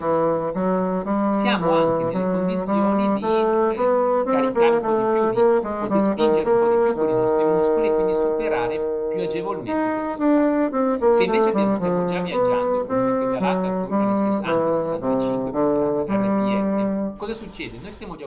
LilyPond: \new Staff \with { instrumentName = "bassoon" } { \time 4/4 \tempo 4 = 112 e4 fis4 g4 e4 | fis4 g4 a4 b4 | c'8 ais8 a4 ais8 gis8 g8 dis8 | ais4 dis2.~ |
dis2 dis'4 d'4 | c'8 ais8 a8 g8 f4 b4 | c'4 fis4 g4 e4 | c4 d4 g2 | }